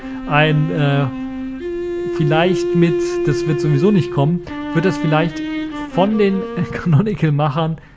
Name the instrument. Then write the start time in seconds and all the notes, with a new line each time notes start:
viola
0.00 C4
1.60 F4
4.48 D4
5.29 D#4
5.70 D4
5.90 C4
6.11 A#3